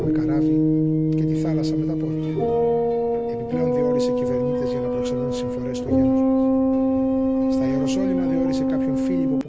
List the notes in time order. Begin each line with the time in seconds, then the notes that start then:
0.00 D#3
2.38 A#3
3.50 B3
5.89 C4